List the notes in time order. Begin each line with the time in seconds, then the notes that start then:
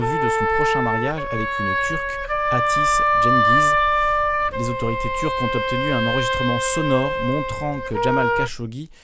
0.00 A4
1.16 C#5
2.28 D5
4.52 C5
7.92 A#4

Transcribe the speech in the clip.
vue de son prochain mariage avec une Turque, Atis Cengiz, les autorités turques ont obtenu un enregistrement sonore montrant que Jamal Khashoggi